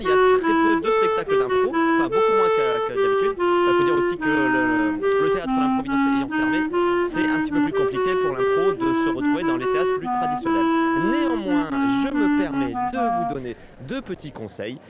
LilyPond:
\new Staff \with { instrumentName = "clarinet" } { \time 4/4 \tempo 4 = 144 fis'4 e'4 a'4 g'8 fis'8 | e'4 a'2 g'4 | f'2 dis'2 | g'4 c'4 cis'4 dis'4 |
f'4 dis'4 d'8 g'8 fis'4 | g'4 e'4 d'8 e'8 fis'4 | b4 e'2~ e'8 d'8 | cis'4 d'4 cis'8 b8 ais4 | }